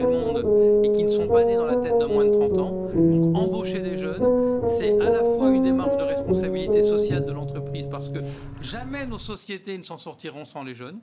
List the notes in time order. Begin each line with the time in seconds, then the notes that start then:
0.00 B3
0.21 A#3
0.43 G#3
1.29 A#3
1.68 B3
1.89 A#3
2.08 G#3
2.50 F#3
2.94 E3
3.34 F#3
4.19 B3
4.62 A#3
4.81 G#3
5.03 A#3
5.39 C4
5.82 C#4
6.28 F#3
6.66 G#3
7.09 C#3